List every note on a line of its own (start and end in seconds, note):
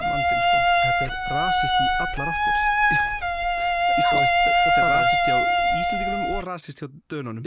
0.00 1.07 F5
1.08 2.15 F#5
2.16 3.21 G#5
3.21 6.42 F5